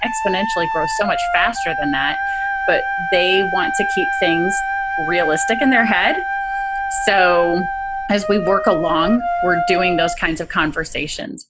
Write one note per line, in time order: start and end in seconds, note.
0.00 1.02 A5
1.02 1.53 F5
1.53 8.14 G5
8.17 9.17 D#5
9.17 10.19 F5